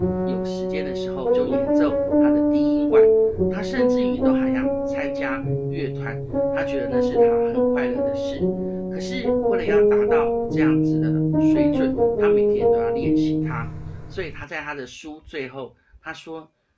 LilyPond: \new Staff \with { instrumentName = "tuba" } { \time 4/4 \tempo 4 = 143 fis2. b8 cis'8 | d'8 cis'8 d'2 a4 | fis4 b4 c'4 cis'4~ | cis'4 cis2 cis'4~ |
cis'8 b8 ais4 b4 cis'4 | fis2 b8 ais8 gis4 | ais4 dis2 dis'8 d'8 | c'8 ais8 gis4 ais4 dis4 | }